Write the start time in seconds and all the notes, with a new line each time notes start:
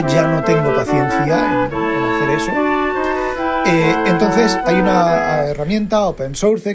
0.00 C4 E4 G4 E5
0.41 A3 A4 C5
0.62 G4 B4
0.84 D4 F#4 A4 F#5
1.06 C#4 E4
1.26 B3 D4 B4 G#5
1.70 A3 E4 C#5 A5
2.51 D4 F#4 D5
2.94 D#4 C5
3.15 B4
3.34 E4 G5
3.77 A3 C5 F#5
4.20 F#3 A4
4.61 B3 D#4 B4
4.83 A4
5.03 E3 B3 G#4 E5